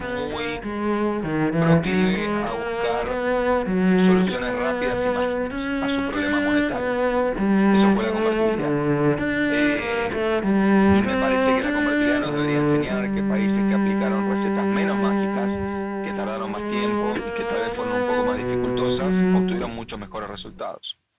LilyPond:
\new Staff \with { instrumentName = "cello" } { \time 4/4 \tempo 4 = 98 b8 ais8 gis4 dis8 e8 fis8 gis8 | ais4 b4 fis4 b4~ | b4 cis'4 d'4 b4 | g4 a4 d4 d'4 |
ais8 a8 g4 c'4 d'4 | d4 g2.~ | g2. gis4 | ais4 b4 b,4 fis4 | }